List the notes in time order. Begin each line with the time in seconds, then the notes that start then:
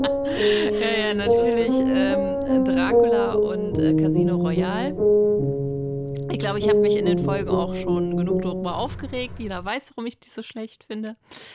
0.00 C#4
0.37 G#3
1.25 A#3
1.66 C4
2.08 C#4
2.47 C4
2.89 A#3
3.31 G#3
3.73 D#3
4.14 F3
4.55 F#3
4.98 G#3
5.38 C#3
6.61 G#3
7.04 F3
7.21 C#3
7.50 F#3
7.85 F3
8.28 F#3